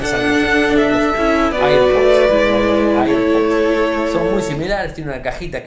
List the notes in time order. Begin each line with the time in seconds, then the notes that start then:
0.00 D4 A4 F#5
0.77 E5
1.17 C#4 E4
1.51 B3 F#4 B4 D5
1.91 A3
2.29 G#3 E4
3.05 A3 A4 C#5